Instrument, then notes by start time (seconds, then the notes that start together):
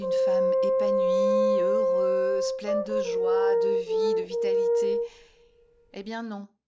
horn
0.00 C5
2.65 D5
2.88 C5
3.04 A#4
3.86 A4
4.29 A#4